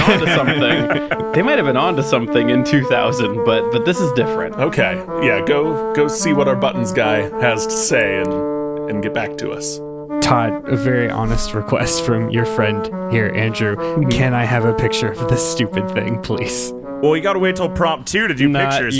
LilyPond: \new Staff \with { instrumentName = "bassoon" } { \time 4/4 \tempo 4 = 107 b8 cis'8 d'4 a2 | d'4 b4 ais4 b8 a8 | gis8 fis8 e4 a4 g4 | fis8 d8 a4 d2~ |
d2 d'4 cis'4 | gis4 e4 a4 fis4 | gis8 e8 fis8 gis8 a4 e4 | fis4 b,4 cis4 fis4 | }